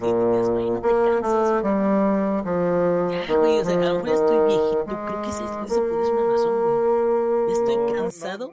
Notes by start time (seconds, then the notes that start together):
0.00 A#2
0.82 A#3
1.21 A3
1.62 G3
2.44 F3
3.27 D#3
3.63 F3
4.04 D#3
4.85 G#3
5.69 A#3